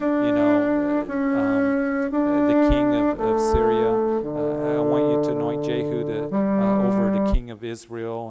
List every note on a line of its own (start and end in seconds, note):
0.00 1.05 D4
1.07 2.11 C#4
2.11 3.16 D4
3.17 4.22 A3
4.22 6.30 D3
6.30 7.34 G3